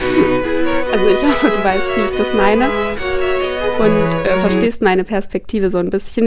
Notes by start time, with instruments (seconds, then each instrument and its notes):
0.00 cello B2, viola D#4, violin F#4 B4
0.41 cello B3, viola E4, violin G#4
0.64 violin A#4 C#5
0.82 viola F#4, violin B4 D#5
1.27 cello A#3, viola G#4, violin E5
1.47 cello G#3
1.68 cello A#3, viola F#4, violin C#5 F#5
1.88 violin E5
2.11 cello B3, violin B4 D#5
2.54 cello G#3, viola G#4, violin E5
2.96 cello A#3, viola F#4, violin C#5 F#5
3.20 violin E5
3.40 cello B3, violin D#5
3.60 viola G#4, violin B4
3.73 viola G#4 A4
3.81 cello E3, violin C#5
4.25 cello F#3, viola F#4, violin A#4
4.46 viola E4, violin G#4